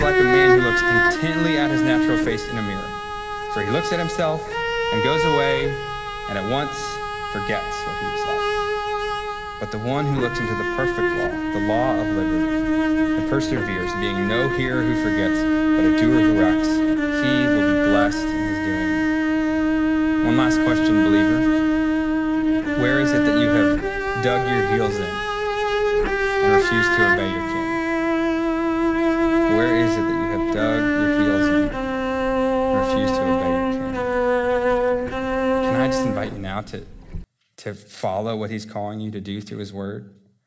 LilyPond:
\new Staff \with { instrumentName = "cello" } { \time 4/4 \tempo 4 = 53 fis'8 f'8 dis'4 gis'2 | ais'4 gis'2.~ | gis'4 f'4 dis'2 | f'4 dis'2 d'4 |
dis'1 | d'4 g'4 gis'4 g'8 f'8 | e'2. d'4 | c'2 b4 c'4 | }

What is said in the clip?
like a man who looks intently at his natural face in a mirror. For he looks at himself and goes away and at once forgets what he was like. But the one who looks into the perfect law, the law of liberty, and perseveres, being no hearer who forgets, but a doer who acts, he will be blessed in his doing. One last question, believer. Where is it that you have dug your heels in and refused to obey your king? Where is it that you have dug your heels in and refused to obey your king? Can I just invite you now to, to follow what he's calling you to do through his word?